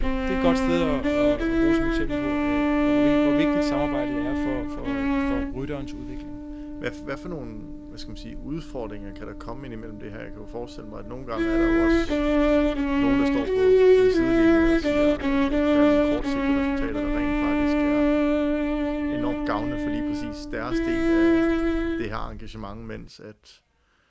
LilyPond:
\new Staff \with { instrumentName = "viola" } { \time 4/4 \tempo 4 = 87 c'4. d'8 e'4 d'4~ | d'2. cis'4 | d'1~ | d'1~ |
d'8 e'4 d'4 cis'4 fis'8~ | fis'8 e'4 d'8 cis'8 d'4 cis'8~ | cis'8 d'2.~ d'8~ | d'2 e'2 | }